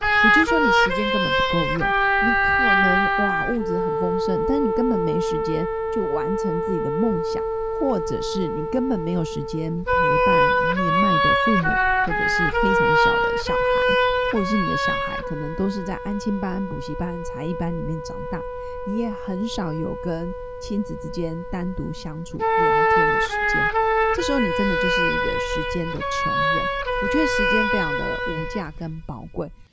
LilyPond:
\new Staff \with { instrumentName = "oboe" } { \time 4/4 \tempo 4 = 67 gis'8 ais'8 c''4 g'2 | a'1~ | a'2. b'4 | cis''4 fis'8 gis'8 ais'4 b'4 |
cis''4 b'2.~ | b'1~ | b'4 a'4 gis'8 a'8 b'4~ | b'4 cis''4 b'2 | }